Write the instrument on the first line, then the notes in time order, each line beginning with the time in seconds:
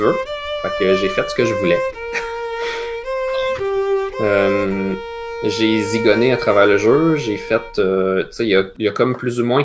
violin
0.00 C5
0.26 D5
1.37 C5
1.93 A#4
3.04 C5
3.58 G4
4.12 C5
4.70 A#4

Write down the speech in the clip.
veux. Fait que j'ai fait ce que je voulais. Bon. Euh, j'ai zigonné à travers le jeu. J'ai fait, euh, tu sais, il y a, il y a comme plus ou moins